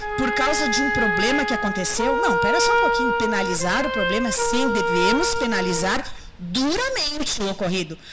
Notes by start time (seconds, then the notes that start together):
0.00 G#4
1.97 A#4
3.59 C5
4.37 A#4